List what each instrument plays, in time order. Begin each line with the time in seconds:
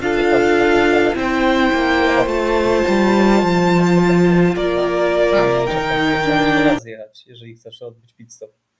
0.00 cello D4, viola F4, violin A4 F5
1.14 cello C4, viola E4, violin C5 G5
1.72 cello A#3
2.25 cello A3, viola F4, violin A5
2.88 cello G3
3.42 cello F3
4.55 cello A#3, violin A#4 D5
5.66 cello D#3, viola D#4, violin G5
6.24 viola D4